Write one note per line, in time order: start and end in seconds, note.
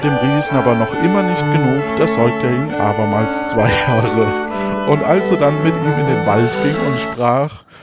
0.00 0.46 B3
0.00 0.45 D4
0.00 0.45 D5
0.00 0.90 G5
0.45 0.89 C#4
0.45 0.90 E4
0.45 3.58 A4
0.89 1.34 D4
0.89 1.80 D4
0.89 1.78 F#5
1.36 1.80 D3
1.78 2.68 A3
1.78 2.69 C#4
1.78 2.67 E5
2.68 3.12 D4
2.68 4.92 D4
2.68 3.58 F#5
3.14 3.59 C#4
3.58 4.06 B3
3.58 4.02 B4
3.58 4.03 G5
4.02 4.51 A3
4.02 4.47 F#4
4.02 4.48 F#5
4.48 4.95 G3
4.48 4.93 B4
4.48 5.83 E5
4.92 5.18 A3
4.92 5.14 C#4
4.92 7.15 A4
5.18 5.37 G3
5.18 5.40 B3
5.37 5.60 F#3
5.37 5.83 C#4
5.61 5.83 E3
5.83 6.03 D3
5.83 6.28 D4
5.83 6.73 F#5
6.03 6.26 E3
6.27 6.49 F#3
6.27 6.51 A3
6.50 6.72 G3
6.50 6.71 B3
6.71 7.15 A3
6.71 7.15 C#4
6.71 7.15 E5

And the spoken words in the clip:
dem Riesen aber noch immer nicht genug, da säugte er ihn abermals zwei Jahre. Und als er dann mit ihm in den Wald ging und sprach,